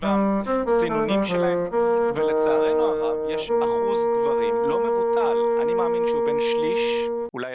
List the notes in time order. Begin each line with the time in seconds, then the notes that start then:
0.01 G3
0.45 C4
0.65 A#3
0.88 A3
1.07 G3
1.27 F3
1.70 A#3
2.15 D#3
3.47 A#3